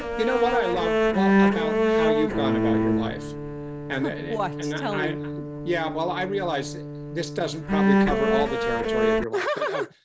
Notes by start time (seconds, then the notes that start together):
0.00 A#3
0.78 A3
1.14 G3
1.52 A3
2.33 A2
3.09 D3
7.68 G3
8.09 A3
8.46 A#3
8.84 A3